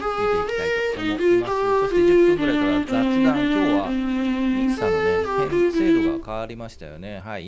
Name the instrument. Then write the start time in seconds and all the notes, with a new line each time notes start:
viola
0.00 G#4
0.48 A#4
0.96 D#4
1.18 F4
1.46 G4
1.91 F4
2.37 D4
2.88 C4
3.33 D4
3.85 C4
4.77 A4
5.25 G4
5.50 F4
5.73 E4